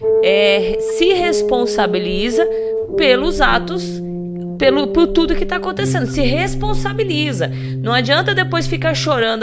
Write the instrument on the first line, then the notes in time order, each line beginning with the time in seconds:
tuba
0.01 A3
1.16 G#3
2.29 A3
2.91 G3
3.46 F3
4.64 G3
5.77 C3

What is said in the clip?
é, se responsabiliza pelos atos pelo, por tudo que tá acontecendo. Se responsabiliza. Não adianta depois ficar chorando